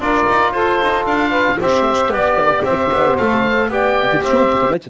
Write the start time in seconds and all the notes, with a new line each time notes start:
0.00 D4 F4 A#4 D5
0.29 D#4
0.52 F4 A4 C5
0.81 D#4
1.05 D4 F5
1.29 B4
1.60 C4 G4 C5 E5
2.09 B3 D5
2.63 C4 C5 E5
2.92 B3
3.17 A3 A4 F5
3.68 B3 G4 D5 G5
4.21 C4 C5 E5